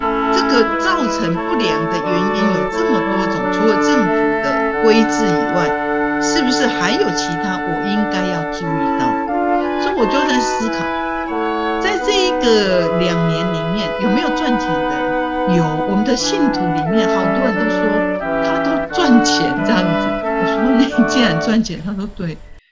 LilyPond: <<
  \new Staff \with { instrumentName = "flute" } { \time 4/4 \tempo 4 = 89 a'4 b'4 cis''4 d''4 | cis''4 d''4 e''4 fis''4~ | fis''1~ | fis''8. a''4 f''8 gis''8 a''4 gis''16~ |
gis''8. fis''2 e''4~ e''16~ | e''8. fis''2.~ fis''16 | gis''8 fis''8 e''4 d''4 e''4 | fis''4 e''2 d''4 | }
  \new Staff \with { instrumentName = "oboe" } { \time 4/4 e'2 a'2~ | a'1~ | a'1~ | a'2~ a'16 b'8 c''8 b'8.~ |
b'8. cis''4 b'2~ b'16~ | b'1~ | b'4 a'2 g'4 | fis'4 b'4 a'8 g'8 fis'4 | }
  \new Staff \with { instrumentName = "clarinet" } { \time 4/4 cis'4 e'2 fis'4 | e'4 d'4. cis'8 d'4~ | d'1~ | d'8. e'4 f'4 fis'4 e'16~ |
e'4.~ e'16 dis'4 gis'4~ gis'16~ | gis'8. dis'2.~ dis'16 | d'4 cis'4 d'4 cis'4 | d'2 cis'4 a4 | }
  \new Staff \with { instrumentName = "bassoon" } { \time 4/4 a4 gis4 a4 d8 fis8 | a8 g8 fis8 d8 a4 d4~ | d2.~ d8. d'16~ | d'8. cis'4 d'4 dis'4 e'16~ |
e'8. a4 b4 e4~ e16~ | e8. b2.~ b16 | e4 a8 g8 fis4 e4 | d4 g4 a4 d4 | }
>>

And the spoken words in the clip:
这个造成不良的原因有这么多种，除了政府的规制以外，是不是还有其他我应该要注意到的？所以我就在思考，在这一个两年里面有没有赚钱的人？有，我们的信徒里面好多人都说他都赚钱这样子。我说你既然赚钱，他说对，